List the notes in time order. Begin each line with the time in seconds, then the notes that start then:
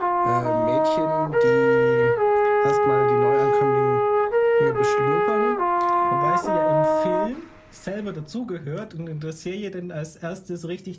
0.00 F4
0.43 D#4
1.32 A#4
2.17 G#4
4.31 A#4
4.74 G#4
5.58 F4
6.45 D#4